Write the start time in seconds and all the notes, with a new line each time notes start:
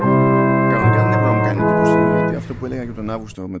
0.00 C3 G3 E4 C5
0.77 A2 F#3 D#4
1.56 E3 G#3 E4 B4